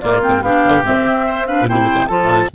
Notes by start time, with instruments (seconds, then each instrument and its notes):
0.00 bassoon A#3, clarinet A#3, oboe F4, flute D5
0.21 clarinet C4, flute G5
0.41 bassoon B3, clarinet D4, oboe G4, flute F5
0.84 clarinet C4, bassoon C4, flute E5
1.26 oboe C5
1.46 clarinet D4, oboe B4, flute F5
1.67 bassoon C3, clarinet E4, oboe C5, flute G5
2.07 bassoon F3, clarinet F4, oboe A4, flute A5